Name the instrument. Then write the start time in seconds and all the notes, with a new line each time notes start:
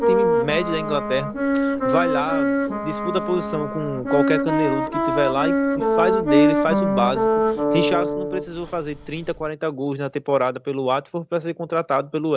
bassoon
0.00 A#3
0.48 G#3
1.33 C#4
1.79 C4
2.25 C#4
2.69 G#3
4.03 C#4
4.45 D#4
4.91 E4
5.35 C#4
5.78 A3
6.24 D4
6.68 G3
7.13 A3
7.55 D3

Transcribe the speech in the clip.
time médio da Inglaterra vai lá, disputa a posição com qualquer caneludo que tiver lá e, e faz o dele, faz o básico. Richardson não precisou fazer 30, 40 gols na temporada pelo Watford para ser contratado pelo